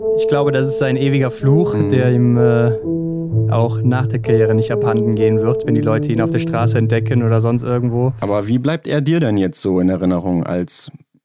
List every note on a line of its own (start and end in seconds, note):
0.00 1.40 A3
1.40 2.34 G#3
2.34 2.81 A3
2.83 3.30 E3
3.30 4.24 A2
4.24 4.68 A3
4.68 5.15 G#3
5.17 5.64 A3
5.64 6.10 D3
6.14 6.57 E3
6.57 7.51 A2